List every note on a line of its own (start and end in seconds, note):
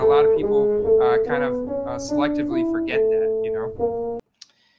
0.00 0.40 A3
0.42 0.84 G#3
0.84 1.25 A3
1.25 1.66 B3
1.66 2.08 C#4
2.08 2.50 D4
2.50 2.91 E4
2.91 3.75 A3
3.79 4.20 A#3